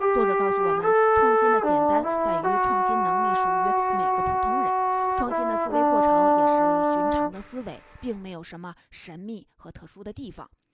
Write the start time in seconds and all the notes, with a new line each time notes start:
0.00 G4
0.83 A4
1.63 D4
2.03 E4
2.43 F#4
5.30 E4
5.70 D4